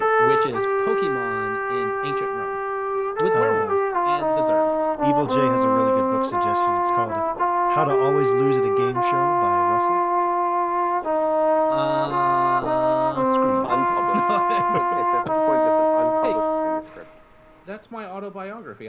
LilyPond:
\new Staff \with { instrumentName = "trombone" } { \time 4/4 \tempo 4 = 114 a'4 g'2.~ | g'2 a'4 g'8 f'8 | dis'4. d'8 c'2 | f'4. e'8 f'4 g'4~ |
g'4 f'2.~ | f'4 dis'2 f'4 | dis'4 c'4 f'2~ | f'4 dis'2. | }